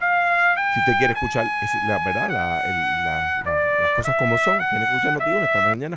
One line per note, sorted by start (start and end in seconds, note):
0.00 0.56 F5
0.56 1.14 G5
1.14 2.29 G#5
2.29 3.44 F#5
3.45 4.03 D5
4.04 4.59 E5
4.59 5.17 F#5
5.19 5.74 E5